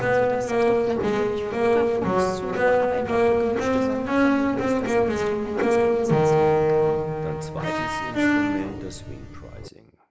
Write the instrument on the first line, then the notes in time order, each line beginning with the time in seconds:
double bass
0.00 B3
0.47 A#3
1.03 G#3
1.52 A#3
2.04 F#3
2.55 B3
3.06 A#3
3.59 C4
4.07 C#4
4.59 C4
4.86 A#3
5.08 G#3
5.61 A#3
6.10 D#3
7.63 D#4
8.14 D4